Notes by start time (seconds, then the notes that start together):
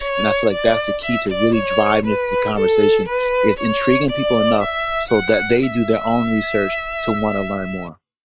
0.00 C#5
0.49 D5
1.02 E5
1.30 D5
1.52 C#5
2.04 B4
2.56 A4
3.05 B4
3.56 C#5
4.08 D5
4.60 E5
5.07 F#5
5.62 E5